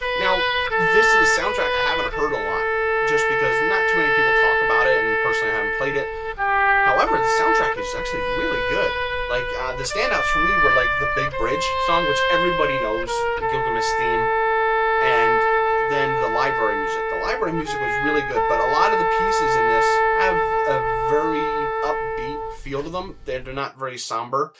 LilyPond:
\new Staff \with { instrumentName = "oboe" } { \time 4/4 \tempo 4 = 85 b'4 a'4 b'4 a'4~ | a'1~ | a'4 g'4 a'4 b'4~ | b'2 d''2 |
c''2~ c''8 ais'8 a'4~ | a'1~ | a'4 gis'4 a'2~ | a'1 | }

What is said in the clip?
Now, this is a soundtrack I haven't heard a lot, just because not too many people talk about it, and personally I haven't played it. However, the soundtrack is actually really good. Like uh, the standouts for me were like the Big Bridge song, which everybody knows, the Gilgamesh theme, and then the library music. The library music was really good, but a lot of the pieces in this have a very upbeat feel to them. They're not very somber.